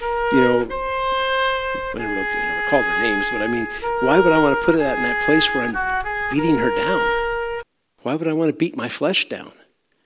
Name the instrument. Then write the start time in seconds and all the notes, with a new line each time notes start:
oboe
0.00 A#4
0.69 C5
1.98 G#4
3.82 A#4
4.78 G#4
5.73 F#4
6.03 G#4
6.37 A#4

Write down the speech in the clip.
you know, I never, I never called her names, but I mean, why would I want to put it in that place where I'm beating her down? Why would I want to beat my flesh down?